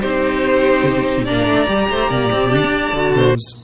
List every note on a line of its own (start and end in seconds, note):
0.00 1.28 C4
0.00 1.26 D#4
0.00 1.24 G4
0.00 1.26 C5
1.24 1.46 A#3
1.24 1.67 D4
1.24 1.87 D5
1.24 2.48 A#5
1.46 1.67 A3
1.67 1.89 G3
1.67 2.93 G4
1.89 2.08 A3
1.89 2.09 C5
2.08 2.29 A#3
2.08 3.14 D5
2.31 2.51 C4
2.48 2.92 D4
2.48 3.32 A5
2.92 3.34 D3
2.92 3.35 F#4
3.17 3.35 C5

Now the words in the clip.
is it to you when you greet those